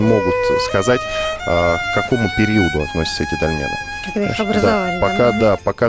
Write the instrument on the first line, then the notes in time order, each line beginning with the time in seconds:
violin
0.00 B4
0.68 D#5
1.39 F5
2.11 F#5
2.79 G#5
4.21 F5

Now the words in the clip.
могут сказать, а, к какому периоду относятся эти дольмены. Когда их образовали. да, да? пока, Мгм. да, пока